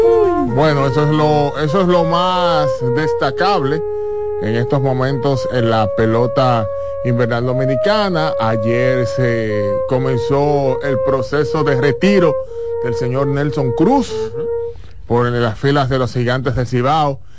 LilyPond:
\new Staff \with { instrumentName = "horn" } { \time 4/4 \tempo 4 = 130 f'4 ais'2~ ais'8 c''8 | cis''4 c''4 ais'4 gis'4~ | gis'2. ais'8 c''8 | cis''1 |
dis''4. cis''2~ cis''8~ | cis''8 c''4 ais'4 gis'8 ais'8 c''8~ | c''8 ais'4. c''4 ais'4~ | ais'8 a'8 ais'4. a'8 ais'4 | }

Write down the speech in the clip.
Bueno, eso es lo, eso es lo más destacable en estos momentos en la pelota invernal dominicana. Ayer se comenzó el proceso de retiro del señor Nelson Cruz por las filas de los gigantes del Cibao.